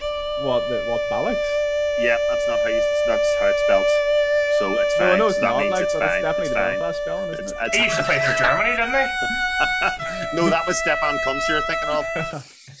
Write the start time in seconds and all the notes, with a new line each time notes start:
0.00 D5
7.65 E5
8.81 F#5
9.98 E5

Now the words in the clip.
What the what Bollocks? Yeah, that's not how you. It's not how it's spelled. So it's fine. No, no, it's so not like, it's but fine. it's definitely it's the fine. Belfast spelling, isn't it's, it? It's, he used to play for Germany, didn't they? no, that was Stefan Kuntz you're thinking of.